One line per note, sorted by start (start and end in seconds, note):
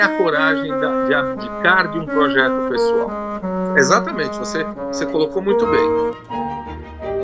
0.01 0.31 D#4
0.31 0.65 C#4
0.68 1.36 C4
1.36 2.04 G#3
2.06 2.37 C#4
2.37 2.71 C4
2.73 3.06 A#3
3.06 3.40 G#3
3.41 4.09 F#3
4.09 4.74 G#3
4.74 5.42 C#3
5.48 6.13 A#3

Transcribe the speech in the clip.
é a coragem da, de abdicar de um projeto pessoal. Exatamente, você, você colocou muito bem.